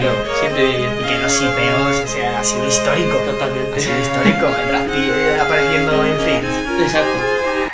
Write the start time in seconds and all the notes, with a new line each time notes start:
0.00 G#3 G#4 C5 D#5
0.24 A#3 C#5
0.50 C4 D#5
0.77 G#3
1.03 C#4 F5
1.29 C#5
1.41 C5
1.51 C#3 C#5
2.04 G#3 C5 D#5
3.84 C#3 C#5 F5
4.34 C#4 G#4
4.86 C4 D#4 F#5
5.38 C#4 F5
5.88 G#3 C4 D#5
6.15 A#3 C#4
6.42 C4 D#4 G#5
6.64 C#4 F4 A#4
6.92 D#4 G4 C5
7.18 F4 G#4
7.43 D#4 G4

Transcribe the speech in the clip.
viene bien, siempre viene bien. y que los sipeos ese ha sido histórico. Totalmente. Ha sido histórico. Brad Pitt eh, apareciendo en Friends. Exacto.